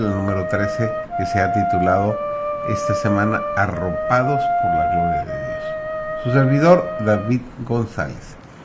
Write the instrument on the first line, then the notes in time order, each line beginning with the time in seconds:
flute
0.00 D#5
1.08 F5
2.08 D5
3.70 D#5
4.19 F5
5.25 D#5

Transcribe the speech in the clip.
la número 13, que se ha titulado esta semana Arropados por la Gloria de Dios. Su servidor David González.